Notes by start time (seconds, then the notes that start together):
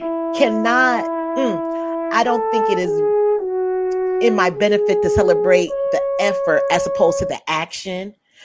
0.00 E4
2.25 A4
2.84 G#4
3.39 F#4
4.52 G#4
5.67 C#5